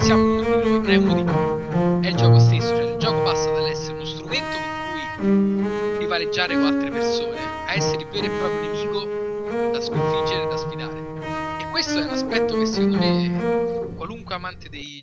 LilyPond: \new Staff \with { instrumentName = "double bass" } { \time 4/4 \tempo 4 = 139 a4 ais8 a8 g8 f8 dis4 | f4 ais,4 ais4 dis4~ | dis2 dis'2 | g4 gis2 cis'4 |
ais4 dis'4 dis4 gis4~ | gis2 ais4 dis4~ | dis2 dis'4. d'8 | c'8 ais8 a8 g8 f4 ais4 | }